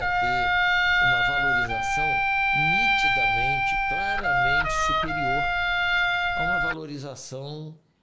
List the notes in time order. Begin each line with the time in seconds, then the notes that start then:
0.00 F5
1.68 G5
4.23 F5
4.64 D#5
5.07 F5